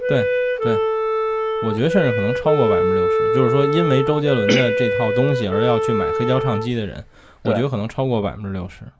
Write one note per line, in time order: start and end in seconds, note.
0.00 0.58 B4
0.58 1.80 A4
1.86 2.44 B4
2.44 4.23 A4
4.23 5.45 B4
5.48 6.69 A4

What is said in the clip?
对对，我觉得甚至可能超过百分之六十。就是说，因为周杰伦的这套东西而要去买黑胶唱机的人，我觉得可能超过百分之六十。